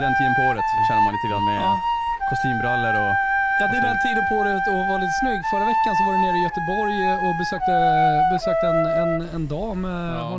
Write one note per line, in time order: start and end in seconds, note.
0.00 0.54 G5
0.56 1.10 A5
1.11 2.19 A#5
2.19 5.42 G5
5.42 6.50 A5
6.50 7.58 G#5
7.58 8.39 F#5
8.40 9.21 E5